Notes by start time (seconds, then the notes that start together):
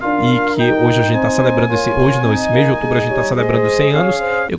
0.00 D4 F4 A#4 F5
0.56 D#4 G5
1.12 C4 C5 G#5
1.67 A#3 F4 C#5
2.22 C4 D#4 D#5
2.52 A#3
2.80 G#3
3.08 G3 C#5
3.35 G#3 G#4 C5 D#5
3.92 C#4 C#5 F5
4.19 C5